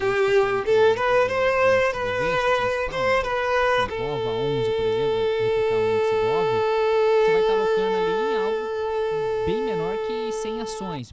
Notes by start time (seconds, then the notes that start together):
0.00 G4
0.65 A4
0.96 B4
1.28 C5
1.92 B4
2.91 C5
3.23 B4
3.89 A4